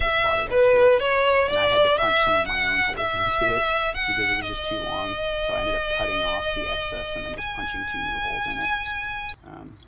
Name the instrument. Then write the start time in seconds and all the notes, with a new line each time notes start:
violin
0.00 E5
0.50 B4
0.99 C#5
1.48 D5
1.97 E5
2.45 F#5
2.96 E5
3.94 F#5
4.41 D#5
7.37 G#5